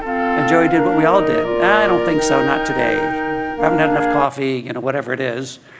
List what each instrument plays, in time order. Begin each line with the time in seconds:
0.00 clarinet C4, bassoon F4, oboe A4, flute F5
0.72 bassoon A#3, clarinet D4, oboe A#4
1.07 clarinet D#4, flute D#5
1.43 bassoon A#2, clarinet F4, flute D5
2.10 bassoon D#3
2.17 clarinet D#4, flute G5
3.56 bassoon A#3, clarinet D4, flute F5
3.90 oboe G#4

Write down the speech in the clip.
And Joey did what we all did. I don't think so, not today. I Haven't had enough coffee, you know, whatever it is.